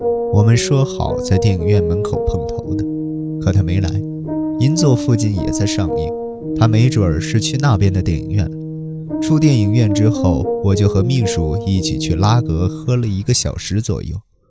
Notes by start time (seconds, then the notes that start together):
0.00 A#3
0.50 F#3
1.07 B3
1.31 A#3
1.58 G#3
2.12 A#3
2.63 D#3
4.27 D#4
4.76 D4
5.36 D#4
5.87 A#3
6.41 D#3
9.09 D#4
9.88 D4
10.13 C4
10.43 A#3
10.69 G#3
10.95 F3
11.21 A#3
11.75 D#3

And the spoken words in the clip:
我们说好在电影院门口碰头的，可他没来。银座附近也在上映，他没准儿是去那边的电影院了。出电影院之后，我就和秘书一起去拉格喝了一个小时左右。